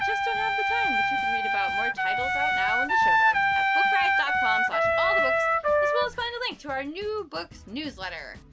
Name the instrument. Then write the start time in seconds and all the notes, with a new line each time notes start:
trumpet
0.00 G5
1.96 F#5
2.88 A5
3.34 G5
4.26 F#5
4.71 E5
5.63 D5